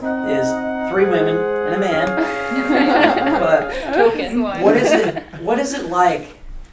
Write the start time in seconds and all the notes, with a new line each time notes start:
0.00 C4 D#4 D#5 F#5
0.95 G#3 G#4 C5
1.90 C#4 C#5 F5